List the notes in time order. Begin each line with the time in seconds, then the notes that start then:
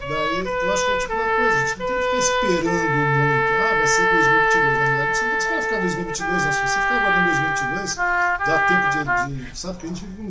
0.00 C#5
0.44 B4
1.08 A4
1.79 B4
2.64 A4
6.19 G4
7.96 F4
8.38 G4
9.05 F4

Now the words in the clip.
Daí, eu acho que é o tipo da coisa, a gente não tem que ficar esperando muito. Ah, vai ser 2022. Na realidade, você não tem que esperar ficar 2022, não. Se você ficar aguardando 2022, dá tempo de, de, Sabe que a gente vive um